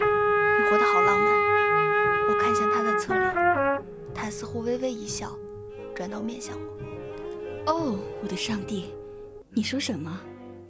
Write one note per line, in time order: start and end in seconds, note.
0.00 3.05 G#4
3.09 3.32 F#4
3.34 3.55 F4
3.55 3.78 C#4
3.78 9.42 G#4